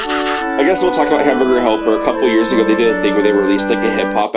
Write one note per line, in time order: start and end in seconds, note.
0.00 0.39 D4
0.00 0.37 F#4
0.00 0.71 A4
0.00 1.42 F#5
0.37 0.75 C#4
0.37 0.72 E4
0.71 1.08 B3
0.71 1.43 D4
0.71 2.12 B4
1.08 1.42 A3
1.42 2.12 G#3
1.42 2.84 E4
1.42 1.77 E5
1.80 2.12 D5
2.12 2.47 A3
2.12 3.56 A4
2.12 2.83 C5
2.47 2.81 G3
2.81 3.51 F#3
2.81 4.22 D4
2.81 3.21 D5
3.21 3.56 C5
3.53 4.22 G3
3.53 4.22 G4
3.53 4.22 B4